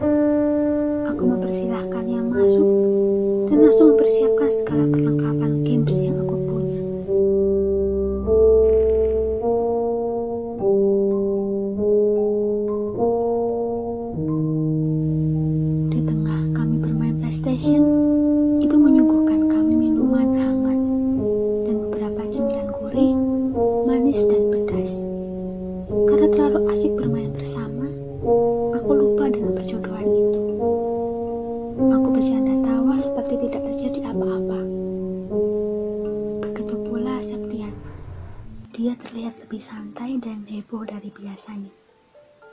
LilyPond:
\new Staff \with { instrumentName = "tuba" } { \time 4/4 \tempo 4 = 51 d'4 fis4 g4 a4 | d4 fis4 g4 a4 | ais4 g4 gis4 ais4 | dis2. d'4 |
dis'4 c'4 gis4 cis'8 c'8 | ais8 gis8 fis4 gis4 cis4 | ais8 gis8 fis8 gis8 ais4 c'4 | cis'4 fis4 gis2 | }